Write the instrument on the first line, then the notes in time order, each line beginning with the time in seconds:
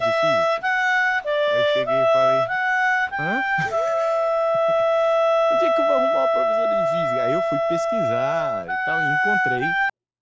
clarinet
0.00 E5
0.61 F#5
1.24 D5
1.85 E5
2.47 F#5
3.10 G5
3.70 E5
8.66 F#5
9.59 G5